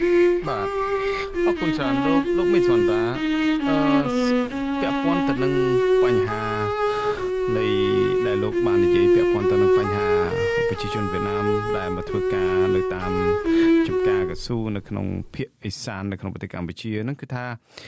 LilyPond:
\new Staff \with { instrumentName = "viola" } { \time 4/4 \tempo 4 = 134 f'4 g'2 f'8 dis'8 | cis'4 f'2 dis'4 | cis'4 b4 cis'2 | fis'2 gis'2 |
fis'2. f'4~ | f'4 fis'4 gis'4 ais'4 | gis'2. fis'4~ | fis'4 gis'4 e'4 fis'4 | }